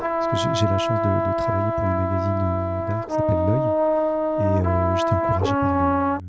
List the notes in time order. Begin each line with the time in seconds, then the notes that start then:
0.00 E4
3.08 D#4
4.63 E4
5.44 C#4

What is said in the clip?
parce que j'ai la chance de, travailler pour le magazine d'art qui s'appelle L'œil. Et j'étais encouragé par le,